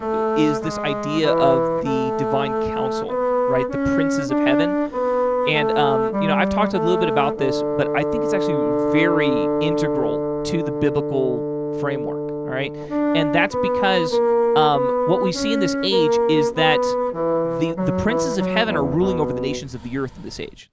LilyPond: \new Staff \with { instrumentName = "bassoon" } { \time 4/4 \tempo 4 = 98 a4 gis4 e4 a4~ | a4 b4 cis'4 d'4 | b4 a4 g4 a4 | d1~ |
d1~ | d4 d'4 b4 ais4 | b4 cis'4 ais4 b4 | e4 fis8 e8 fis8 e,8 b,4 | }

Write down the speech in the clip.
is this idea of the divine council, right? The princes of heaven. And um, you know, I've talked a little bit about this, but I think it's actually very integral to the biblical framework. All right, and that's because um, what we see in this age is that the the princes of heaven are ruling over the nations of the earth in this age.